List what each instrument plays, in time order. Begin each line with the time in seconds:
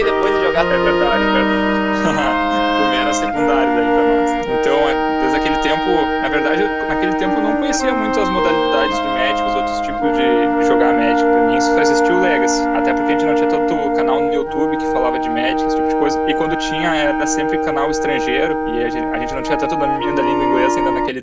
0.00 bassoon D#3, clarinet G4, oboe A#4, flute D#5
0.54 bassoon F3, clarinet F4
1.10 bassoon G3, clarinet D#4
2.19 bassoon G#3, oboe C5, flute F5
3.32 bassoon A#3, clarinet D4, oboe A#4
4.44 bassoon D#3, clarinet D#4, flute G5
6.66 bassoon D#4
7.23 bassoon D4
7.79 bassoon C4, oboe C5
8.35 bassoon A#3
8.88 bassoon G#3, flute F5
9.99 bassoon A#3, clarinet D4, oboe A#4
14.40 bassoon D#3, flute G5
14.47 clarinet D#4
18.91 bassoon D#4
19.44 flute G#5
19.98 bassoon D4, clarinet F4, flute A#5